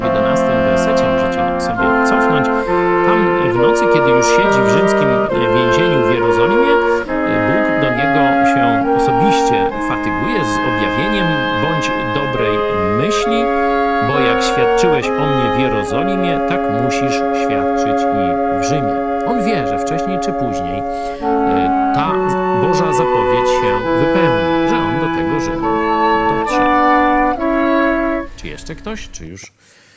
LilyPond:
<<
  \new Staff \with { instrumentName = "flute" } { \time 4/4 \tempo 4 = 68 f'2 c''2 | d''4 dis''4 c''4 cis''4 | dis''4 f''4 g''4 gis''4~ | gis''2 dis''4 f''4 |
fis''4 gis''4 f''2~ | f''1 | fis''4 a''2 gis''4~ | gis''4 a''4 fis''4 e''4 | }
  \new Staff \with { instrumentName = "oboe" } { \time 4/4 c'2 f'4 a'4 | ais'2 c''4 ais'4 | gis'2 ais'4 c''4~ | c''2. cis''4~ |
cis''4 dis''4 cis''2~ | cis''1~ | cis''2 b'2~ | b'4 cis''4 d''4 cis''4 | }
  \new Staff \with { instrumentName = "clarinet" } { \time 4/4 a4. ais8 c'4 f'4~ | f'4 g'4 f'2 | dis'4 cis'2 dis'4~ | dis'2 gis'2 |
ais'4 gis'2.~ | gis'1 | cis'4 fis'2 e'4~ | e'2 d'4 e'4 | }
  \new Staff \with { instrumentName = "bassoon" } { \time 4/4 f2 a4 f4 | ais4 g4 a4 ais4 | c'4 cis'4 ais4 gis4~ | gis2. cis'4 |
c'8 ais8 c'4 cis'2~ | cis'1 | a8 gis8 fis4 b4 e4~ | e4 a4 b4 cis'4 | }
>>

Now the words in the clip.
w 11 wersecie, możecie sobie cofnąć, tam w nocy, kiedy już siedzi w rzymskim więzieniu w Jerozolimie, Bóg do niego się osobiście fatyguje z objawieniem bądź dobrej myśli, bo jak świadczyłeś o mnie w Jerozolimie, tak musisz świadczyć i w Rzymie. On wie, że wcześniej czy później e, ta Boża zapowiedź się wypełni, że on do tego Rzymu dotrze. Czy jeszcze ktoś, czy już